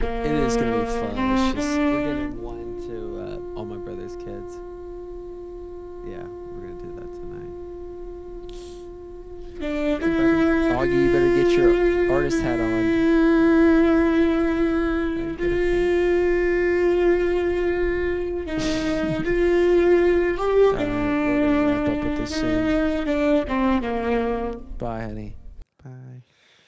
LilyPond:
\new Staff \with { instrumentName = "viola" } { \time 4/4 \tempo 4 = 78 ais4. c'8 d'4 f'4~ | f'1~ | f'1~ | f'8 d'8 e'4 f'2 |
e'1 | f'1 | dis'4 f'4. g'8 d'4~ | d'4 dis'4 d'8 c'8 ais4 | }